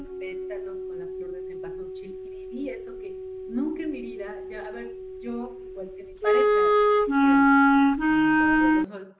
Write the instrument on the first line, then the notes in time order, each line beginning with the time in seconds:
clarinet
0.00 F#4
6.21 G#4
7.07 C#4
7.97 D#4